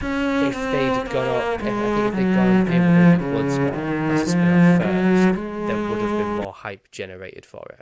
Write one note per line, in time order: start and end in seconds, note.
0.01 0.53 C#4
0.53 1.06 C4
1.06 1.59 A#3
1.61 2.12 G#3
2.12 2.66 F#3
2.68 3.19 F3
3.19 3.73 C#3
3.74 4.26 D#3
4.26 4.80 F3
4.83 5.34 F#3
5.34 6.41 G#3